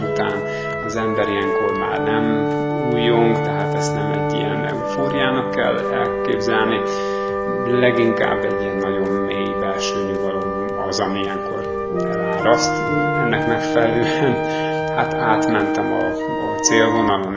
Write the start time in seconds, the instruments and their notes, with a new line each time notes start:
0.00 tuba G#3, trombone E4, horn B4, trumpet E5
0.95 tuba A3, horn A4, trumpet C#5
1.90 tuba D3, trombone D4, trumpet F#5
4.75 tuba G3, horn B4, trumpet D5
5.74 trombone G4
11.43 horn A#4
11.90 tuba F3, trumpet D#5
12.37 tuba D#3, trombone F4, trumpet F5
12.86 tuba D3
13.31 tuba D#3, trombone D#4, trumpet G5
15.25 tuba D#4
16.18 trumpet A#5
16.66 tuba D4, trombone F4